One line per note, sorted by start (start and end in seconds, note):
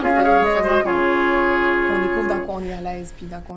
0.00 0.41 C#4
0.00 0.12 F4
0.00 0.23 G#4
0.00 0.44 F5
0.14 0.22 F#4
0.22 0.63 G#4
0.22 0.63 C#5
0.41 0.82 G#3
0.41 0.85 D#5
0.63 0.83 F#4
0.63 0.83 C5
0.83 2.50 C#3
0.83 2.49 F4
0.83 2.50 G#4
0.83 2.50 C#5